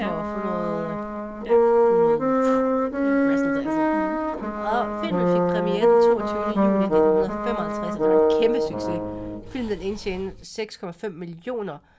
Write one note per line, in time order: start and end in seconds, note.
0.00 1.45 G#3
1.48 2.18 A#3
2.18 2.90 C4
2.91 3.63 C#4
3.64 4.36 D#4
4.41 5.09 G#3
5.09 5.79 F3
5.79 6.15 A#3
6.18 6.54 G#3
6.55 6.89 G3
6.89 7.25 D#3
7.27 7.97 G#3
7.97 8.69 D#3
8.69 9.41 G#2